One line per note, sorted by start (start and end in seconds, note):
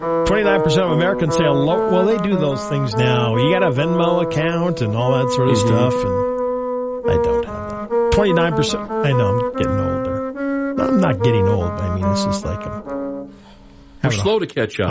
0.00 0.40 E3
0.41 0.83 D#3
0.84 1.25 B2
1.26 1.67 E3
1.68 2.08 A3
2.08 2.28 G#3
2.30 2.49 F#3
2.49 2.90 G#3
2.90 3.31 A3
3.31 3.72 B3
3.75 4.95 E3
4.95 7.02 B3
7.02 7.44 A#3
7.46 7.87 G#3
7.89 8.25 A#3
8.25 8.46 B3
8.49 8.67 A3
8.67 8.87 G#3
8.87 9.08 A3
9.09 9.51 B3
9.53 10.33 C4
10.33 10.75 C#4
10.75 11.16 C4
11.19 11.58 A#3
11.58 11.99 G#3
12.00 12.40 G3
12.40 12.81 G#3
12.84 13.26 C#3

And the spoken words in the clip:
29% of Americans say a low, well, they do those things now. You got a Venmo account and all that sort of Mhm. stuff. And I don't have that. 29%. I know I'm getting older. I'm not getting old, but I mean, it's just like I'm, We're slow to catch up.